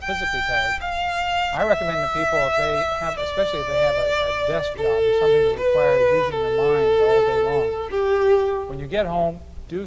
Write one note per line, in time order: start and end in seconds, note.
0.00 0.79 G5
0.80 1.59 F5
1.59 3.17 E5
3.17 4.74 D5
4.77 5.56 A4
5.57 6.31 B4
6.31 7.89 A4
7.91 8.69 G4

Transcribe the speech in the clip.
physically tired. I recommend to people if they have, especially if they have a, a desk job or something that requires using your mind all day long, when you get home, do